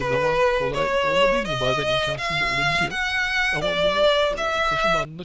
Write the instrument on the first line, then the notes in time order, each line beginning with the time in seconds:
violin
0.00 B4
0.73 C#5
1.45 D#5
2.17 F5
2.90 F#5
3.61 D5
4.37 E5